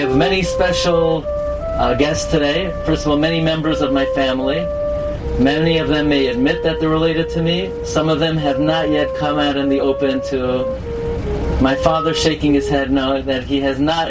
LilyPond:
\new Staff \with { instrumentName = "horn" } { \time 4/4 \tempo 4 = 150 g'4 c''2 d''4 | e''4 d''2.~ | d''4 c''2 d''4~ | d''4 ais'2.~ |
ais'1~ | ais'4 c''2. | cis''2 c''4 ais'4 | gis'8 ais'8 c''4 ais'4 gis'4 | }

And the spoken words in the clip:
have many special uh, guests today. First of all, many members of my family. Many of them may admit that they're related to me. Some of them have not yet come out in the open to my father shaking his head no that he has not